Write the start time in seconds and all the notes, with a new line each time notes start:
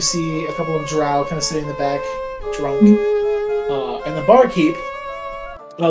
0.00 C#5
1.62 C5
2.40 G#4
3.99 C5
4.37 C#5